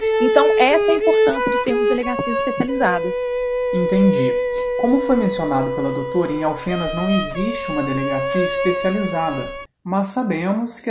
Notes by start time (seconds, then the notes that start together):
0.00 A4
0.68 G#4
1.01 A4
1.33 B4
1.67 G#4
2.02 C#5
2.68 B4
6.68 D#5
7.34 C#5